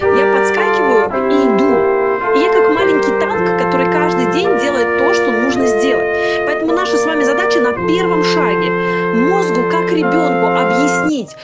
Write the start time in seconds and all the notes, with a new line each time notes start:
0.00 G3 G4 A#4 D5
0.55 F4 A4
1.09 C4 E4 G4 C5
1.68 A#3
2.20 A3 F4 A4
2.76 G3 G4 A#4
3.31 F3 F4 A4
4.41 A#3 A#4 D5
5.54 A3 F4 D#5
6.65 A#3 A#4 D5
7.76 F3 A4 C5
9.99 C4 F5